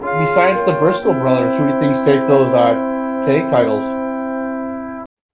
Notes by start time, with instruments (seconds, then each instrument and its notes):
0.00 tuba C#4, trombone F4, horn G#4, trumpet F5
0.49 tuba A#3, trumpet G5
0.55 horn C#5
1.01 tuba C4, trombone E4, horn C5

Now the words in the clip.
besides the Briscoe brothers, who do you think takes those uh take titles?